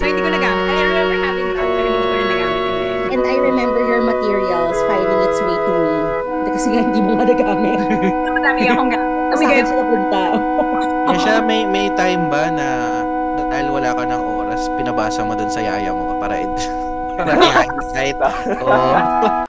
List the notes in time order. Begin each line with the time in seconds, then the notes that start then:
0.00 F#3 F#4 A#4 C#5
1.56 A#2 C#5 E5
3.12 B2 B4 D#5
4.67 E3 G#4 E5
6.21 B3 D#4 F#5
18.70 B3 E4 G#5